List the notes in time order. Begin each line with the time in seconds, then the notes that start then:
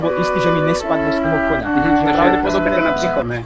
0.00 B3 F#4 B4 D5
0.79 C#4 E4 A4 E5
1.22 G4
1.62 D4 F#4 F#5
2.04 A4
2.42 G#3 B4 E5
2.83 B3